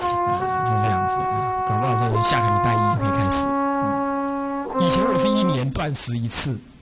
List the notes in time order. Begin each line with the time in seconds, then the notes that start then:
0.00 F4
0.40 F#4
2.14 F4
2.97 C#4
4.72 C4